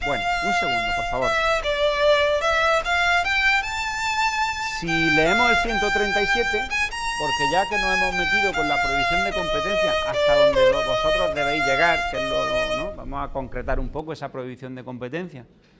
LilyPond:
\new Staff \with { instrumentName = "violin" } { \time 4/4 \tempo 4 = 148 f''2. e''4 | d''2 e''4 f''4 | g''4 a''2. | g''4 f''4 g''2~ |
g''8 gis''8 ais''2 gis''4 | g''4 f''2 dis''4~ | dis''4 d''4 c''8 dis''4. | f''2 dis''2 | }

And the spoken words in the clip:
Bueno, un segundo, por favor. Si leemos el 137, porque ya que nos hemos metido con la prohibición de competencia hasta donde vosotros debéis llegar, que es lo, ¿no? Vamos a concretar un poco esa prohibición de competencia.